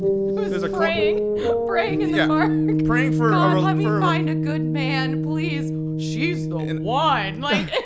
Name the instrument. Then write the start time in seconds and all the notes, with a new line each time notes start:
tuba
0.00 G3
0.94 G#3
1.43 A#3
1.87 D#3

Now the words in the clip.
who's There's is a cro- praying praying in the Yeah, park. praying for a God, re- let me for a- find a good man, please. She's the one. Like